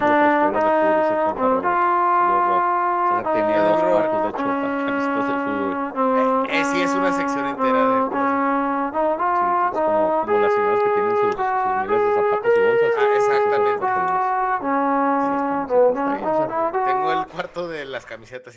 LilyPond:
\new Staff \with { instrumentName = "trombone" } { \time 4/4 \tempo 4 = 111 d'4 dis'4. c'8 f'4~ | f'2 dis'2 | cis'2. c'4 | cis'2 c'4 cis'4~ |
cis'8 dis'8 f'4 dis'4 gis'4~ | gis'4 fis'4 gis'4 ais'4 | gis'4. fis'4. cis'4~ | cis'4 b8 cis'8 dis'8 e'8 fis'4 | }